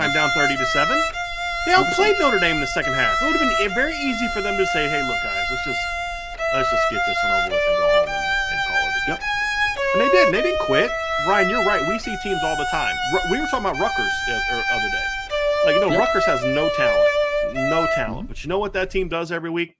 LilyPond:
\new Staff \with { instrumentName = "violin" } { \time 4/4 \tempo 4 = 106 f''4 e''4 f''2~ | f''4 e''4. f''4.~ | f''2.~ f''16 e''8.~ | e''16 f''4 d''4 g''4.~ g''16~ |
g''16 gis''4 cis''4 dis''4 e''8.~ | e''4~ e''16 fis''2~ fis''8.~ | fis''16 g''2~ g''8. d''4 | e''4 d''2 e''4 | }